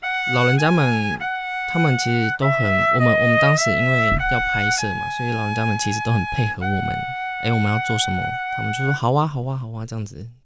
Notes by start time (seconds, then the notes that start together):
0.02 F#5
0.57 G#5
1.20 F#5
2.40 E5
2.99 D#5
3.58 E5
4.19 F#5
4.77 G#5
6.60 F#5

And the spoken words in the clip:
老人家们。他们其实都很，我们我们当时因为要拍摄嘛，所以老人家们其实都很配合我们。哎，我们要做什么，他们就说好啊，好啊，好啊，这样子。